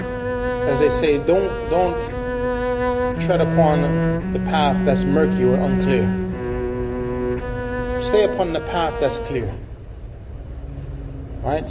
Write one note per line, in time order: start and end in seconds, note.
0.00 1.05 B3
1.08 2.11 A#3
2.11 3.15 B3
3.15 4.20 E3
4.22 6.33 F#3
6.33 7.38 B2
7.39 8.41 B3
8.41 9.46 A#3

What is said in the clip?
as they say, don't don't tread upon the path that's murky or unclear. Stay upon the path that's clear. Right?